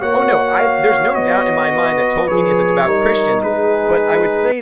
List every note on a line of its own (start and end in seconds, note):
0.00 1.14 A#3
0.00 2.27 F#4
0.00 1.70 C#5
0.00 0.58 F#5
0.58 1.14 F5
1.14 2.28 B3
1.14 2.27 D#5
1.70 2.83 B4
2.27 2.84 F3
2.27 2.86 G#4
2.27 3.40 C#5
2.84 3.41 G3
2.84 4.52 D#4
2.84 3.42 A#4
3.42 4.52 G#3
3.42 4.52 G#4
3.42 4.52 B4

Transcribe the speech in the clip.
Oh no, I there's no doubt in my mind that Tolkien is a devout Christian. But I would say